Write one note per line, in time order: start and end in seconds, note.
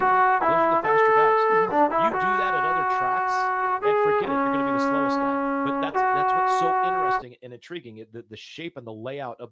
0.00 0.41 F#4
0.41 0.83 E4
0.83 1.68 A4
1.70 1.90 D4
1.90 2.12 E4
2.12 3.81 F#4
3.81 4.24 G#4
4.26 5.94 C#4
5.94 7.21 F#4